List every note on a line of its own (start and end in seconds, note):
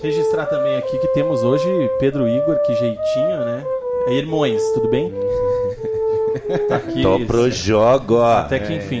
0.00 0.42 A4
0.42 0.82 D5
0.82 2.10 C5
2.12 2.96 D5
2.96 3.37 D#5
3.37 3.59 D5
3.61 3.81 C5
3.81 4.24 B4
4.28 5.12 A4
5.12 5.76 B4
5.77 6.41 A4
6.41 6.82 G#4
6.82 7.25 E4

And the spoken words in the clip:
Registrar também aqui que temos hoje Pedro Igor, que jeitinho, né? É Irmões, tudo bem? tá aqui. Tô pro jogo! Até que enfim.